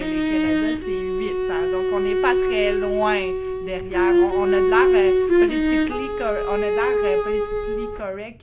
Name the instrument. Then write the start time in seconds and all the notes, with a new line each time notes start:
viola
0.00 D#4
0.81 F#4
3.92 F4
4.29 F#4
5.29 F4
5.49 D#4
5.89 G#4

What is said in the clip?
le Canada, c'est 8. Hein. donc, on n'est pas très loin derrière. On, a de l'air euh, on a de l'air euh, politically correct